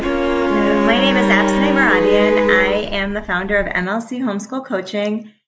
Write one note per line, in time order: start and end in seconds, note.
0.00 0.49 A#3
0.00 0.93 C#4
0.00 0.94 F4
0.00 1.88 C#5
0.49 0.94 G#3
0.93 1.88 G3
0.93 2.81 D#4
0.93 1.86 A#4
1.86 2.83 G#3
1.86 2.79 G#4
1.86 2.82 B4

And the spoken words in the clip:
So, my name is Afsaneh Moradian. I am the founder of MLC Homeschool Coaching,